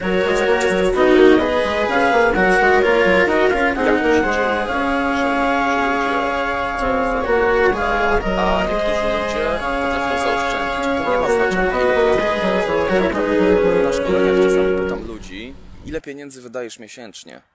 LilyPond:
<<
  \new Staff \with { instrumentName = "clarinet" } { \time 4/4 \tempo 4 = 128 cis''2 dis''2 | f''4 fis''4 cis''4 dis''8 f''8 | fis''2 f''2~ | f''2.~ f''8 fis''8~ |
fis''8 f''4 dis''2~ dis''8~ | dis''8 f''2.~ f''8 | fis''4 dis''2 cis''4 | b'2 ais'2 | }
  \new Staff \with { instrumentName = "viola" } { \time 4/4 ais'2 fis'4 b'4~ | b'4 ais'2. | gis'8 ais'8 c''4 cis''2~ | cis''1~ |
cis''2~ cis''8 c''4.~ | c''8 cis''2.~ cis''8~ | cis''4 b'2~ b'8 ais'8 | gis'2 fis'2 | }
  \new Staff \with { instrumentName = "cello" } { \time 4/4 fis'2 dis'4 gis'4~ | gis'4 fis'4 f'4 fis'8 f'8 | dis'4 gis'2.~ | gis'2.~ gis'8 fis'8~ |
fis'8 gis'4 ais'4 gis'4.~ | gis'1 | fis'2 gis'4. fis'16 e'16 | dis'4 cis'2. | }
  \new Staff \with { instrumentName = "bassoon" } { \time 4/4 fis8 gis8 ais8 fis8 b8 ais8 b8 gis8 | cis'8 ais8 fis8 gis8 ais8 fis8 dis'8 cis'8 | c'8 ais8 gis4 cis'2~ | cis'2~ cis'8 c'4 ais8~ |
ais8 gis4 fis4 gis4.~ | gis8 cis2~ cis8 cis'8 b8 | ais8 fis8 b8 ais8 gis8 fis8 e8 fis8 | gis8 fis8 f8 cis8 fis2 | }
>>